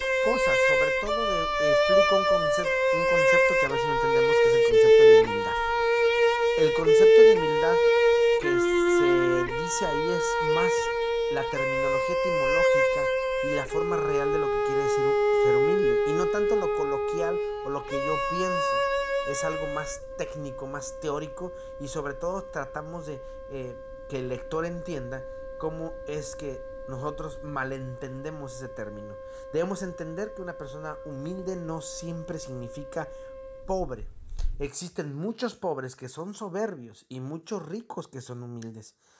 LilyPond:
\new Staff \with { instrumentName = "violin" } { \time 4/4 \tempo 4 = 57 c''4 d''4. c''4 ais'8~ | ais'8 a'8 ais'4. a'8 ais'4 | f'4 ais'2 c''4~ | c''4 gis'2.~ |
gis'4 cis''2 c''4~ | c''1~ | c''1~ | c''1 | }